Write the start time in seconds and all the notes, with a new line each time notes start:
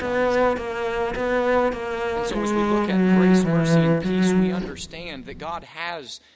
0.00 B3
0.57 A#3
1.15 B3
1.72 A#3
2.33 G#3
2.88 F#3
3.44 E3
4.03 F#3